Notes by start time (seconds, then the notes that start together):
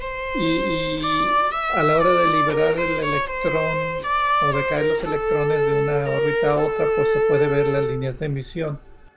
0.00 C5
1.02 D5
1.51 E5
1.99 D5
2.52 A#4
2.77 C5
3.02 C#5
3.27 C5
4.03 D5
4.52 C5
4.77 A#4
5.05 A4
6.06 A#4
6.57 A4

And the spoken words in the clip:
y, a la hora de liberar el electrón o de caer los electrones de una órbita a otra, pues se puede ver las líneas de emisión.